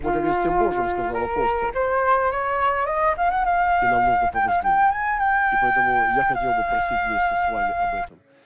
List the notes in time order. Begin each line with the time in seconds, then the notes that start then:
0.03 F4
1.13 A#4
1.74 C5
2.31 C#5
2.86 D#5
3.17 F5
3.30 F#5
3.45 F5
4.33 G5
4.47 F5
4.63 G5
4.91 G#5
5.19 G5
6.34 F5